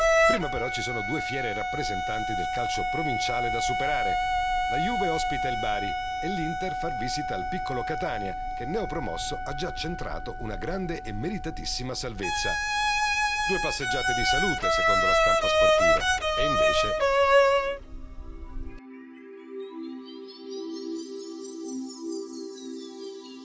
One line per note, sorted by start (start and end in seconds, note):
0.00 0.39 E5
0.40 12.22 F#5
12.22 13.80 G#5
13.80 14.59 F#5
14.62 15.41 E5
15.41 15.79 D#5
15.79 15.99 E5
16.00 16.20 F#5
16.21 17.00 D#5
17.00 17.78 C#5